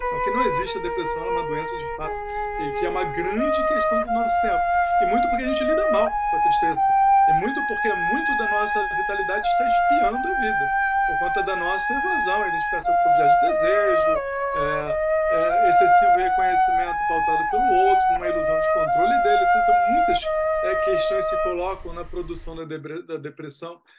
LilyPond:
\new Staff \with { instrumentName = "flute" } { \time 4/4 \tempo 4 = 89 b'4 ais'2 gis'4~ | gis'4 dis''4 f''2 | dis''4 gis''4 g''4 gis''4~ | gis''2 f''4 g''4~ |
g''4 gis''2 f''4 | dis''4 cis''4 dis''4 f''4 | fis''4 gis''4 fis''4 dis''4 | f''2 dis''2 | }